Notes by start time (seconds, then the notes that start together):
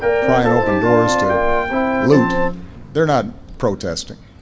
0.00 A#3 A#4 D5 G5
0.21 C4
0.41 F4 A4 C5 A5
0.62 D#4 G4
0.83 D4 F4 D5
1.06 C4
1.28 A#3 G5
1.70 C4 E4 C5
2.11 F3 C4 A5